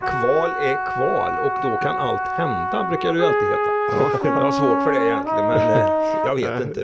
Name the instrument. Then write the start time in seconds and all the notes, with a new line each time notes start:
trombone
0.01 F#4
3.18 G#4
4.21 C#4
5.25 D#4